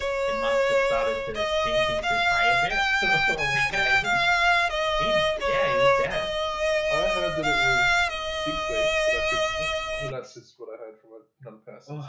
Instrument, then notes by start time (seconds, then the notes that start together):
violin
0.00 C#5
1.34 D#5
2.02 F5
2.69 G5
3.37 G#5
3.72 G5
4.04 F5
4.69 D#5
5.40 C#5
6.10 D#5
7.42 F5
8.09 D#5